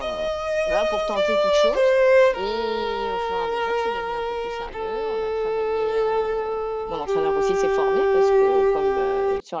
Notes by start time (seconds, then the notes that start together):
0.00 D#5
1.16 D5
1.74 C5
2.33 A#4
4.73 A4
7.05 G4